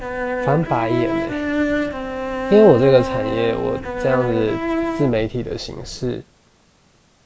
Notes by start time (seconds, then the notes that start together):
0.00 B3
0.65 E4
1.28 D4
1.91 C4
3.84 B3
4.46 E4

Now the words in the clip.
翻白眼哎。因为我这个产业，我这样子自媒体的形式。